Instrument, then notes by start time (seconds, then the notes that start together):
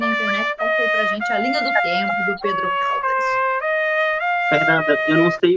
trumpet
0.00 D5
0.58 D#5
1.19 F5
2.42 C#5
3.02 C5
3.60 D#5
4.20 F5
4.77 D#5